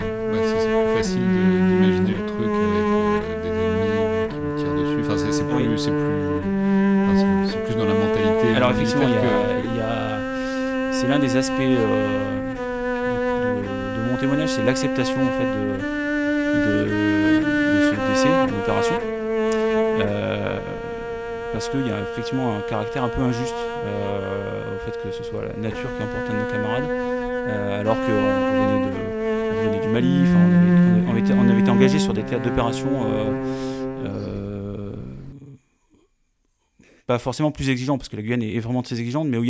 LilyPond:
\new Staff \with { instrumentName = "cello" } { \time 4/4 \tempo 4 = 56 a4 fis4 gis4 a4 | d2 g4 a4 | b4 c'2~ c'8. b16~ | b8. c'2 d'4 dis'16~ |
dis'16 d'8 c'8 ais8 a4 ais4~ ais16~ | ais1 | b2 c'4 a4 | f4 g4 c2 | }